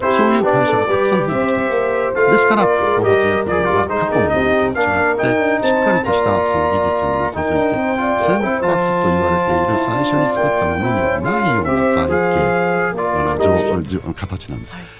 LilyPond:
<<
  \new Staff \with { instrumentName = "trumpet" } { \time 4/4 \tempo 4 = 139 c''4 d''2 e''4~ | e''4 f''4 d''4 dis''4 | d''4 c''8 d''8 dis''4 f''4 | g''4 a''4 ais''2~ |
ais''4 g''2. | a''1 | g''2 f''4 e''4 | f''2 d''4 dis''4 | }
  \new Staff \with { instrumentName = "horn" } { \time 4/4 g'4. a'8 b'4 c''4~ | c''2 ais'2~ | ais'4 gis'4 g'4 ais'4~ | ais'4 c''4 d''2~ |
d''4 ais'4 c''8 d''4 c''8~ | c''2. d''4~ | d''4 c''4 gis'8 ais'8 c''4~ | c''2 ais'2 | }
  \new Staff \with { instrumentName = "trombone" } { \time 4/4 e'4 d'4 g'2~ | g'4 f'2 g'4 | gis'8 f'8 dis'2 d'4 | dis'2 f'2~ |
f'4 dis'4. f'4 e'8 | f'1~ | f'4 e'4 f'4 g'4 | gis'2 f'4 dis'4 | }
  \new Staff \with { instrumentName = "tuba" } { \time 4/4 c'4 b4 g4 c'4 | ais4 a4 ais8 gis8 g4 | f8 g8 gis8 ais8 c'4 ais4 | dis'8 d'8 c'4 ais2~ |
ais4 dis'8 d'8 c'4 ais8 c'8 | f2 f'8 e'8 d'8 c'8 | ais4 c'8 cis'4. c'4 | f2 ais4 g4 | }
>>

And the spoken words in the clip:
そういう会社がたくさん増えてきたんです。ですから後発医薬品は過去のものとは違ってしっかりとしたその技術に基づいて先発と言われている最初に作ったものにはないような材形あの形？形なんです。はい。